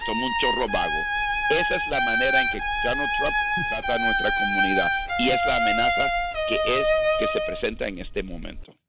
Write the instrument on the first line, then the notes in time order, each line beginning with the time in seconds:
violin
0.00 A#5
0.67 G#5
1.91 G5
2.58 G#5
3.81 G5
5.08 F5
6.34 D#5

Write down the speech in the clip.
somos un chorro vago. Esa es la manera en que Donald Trump trata a nuestra comunidad y es la amenaza que es que se presenta en este momento.